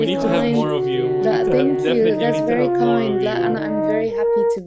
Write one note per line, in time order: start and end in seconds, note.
0.00 0.51 C#4
0.55 2.03 F#4
2.03 2.53 D#4
2.53 3.03 F4
3.03 3.29 F#4
3.32 3.55 F4
3.55 4.06 D#4
4.07 4.58 A#4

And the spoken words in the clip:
we need to have kind. more of you Yeah. We لا need to have- thank you. definitely That's need to very have more kind. of لا you. أنا I'm very happy to